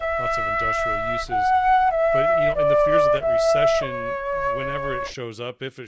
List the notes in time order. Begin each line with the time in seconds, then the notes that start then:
0.00 E5
1.28 F#5
1.90 E5
2.54 D5
3.20 E5
3.81 C#5